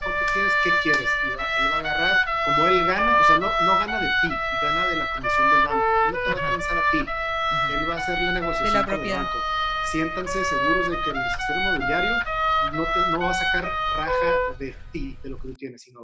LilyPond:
\new Staff \with { instrumentName = "oboe" } { \time 4/4 \tempo 4 = 132 d''2. e''4 | fis''4 e''4. d''4 e''8~ | e''8 fis''4 e''2 d''8~ | d''8 a'4 b'8 cis''8 d''4 e''8~ |
e''4. fis''4 e''4 dis''8~ | dis''2~ dis''8 cis''4. | dis''8 f''8 fis''4 f''4 dis''4 | e''4 fis''4 dis''4 b'4 | }